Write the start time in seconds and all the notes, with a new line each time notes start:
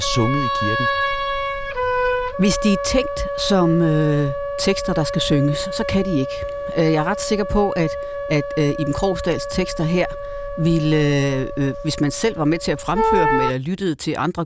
0.00 C#5
1.74 B4
2.31 C#5
12.95 A4